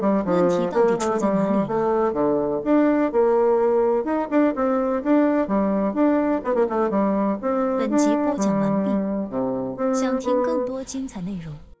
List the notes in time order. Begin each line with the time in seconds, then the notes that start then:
0.00 G3
0.25 F3
0.73 A#3
0.98 A3
1.19 G3
1.67 A3
2.13 D3
2.64 D4
3.12 A#3
4.04 D#4
4.30 D4
4.55 C4
5.03 D4
5.47 G3
5.93 D4
6.44 B3
6.54 A#3
6.69 A3
6.90 G3
7.41 C4
7.89 D4
8.36 G3
9.29 C3
9.76 C4
10.23 B3